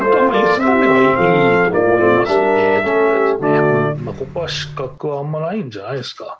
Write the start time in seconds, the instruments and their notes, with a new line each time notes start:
0.00 tuba A3, trombone F4, trumpet C5, horn C5
0.31 tuba A#3, horn A4, trumpet D5
0.56 tuba C4, trombone C4, trumpet E5
0.62 horn G4
1.15 tuba F3, horn A4, trumpet F5
1.70 trombone A#3, tuba A#3, horn F4, trumpet D5
1.97 tuba A3, trombone C4
2.25 tuba G3, trombone D4, horn A#4, trumpet E5
2.82 tuba A3, trombone C#4, horn A4
3.12 horn G4
3.38 tuba D3, trombone A3, horn F#4, trumpet D5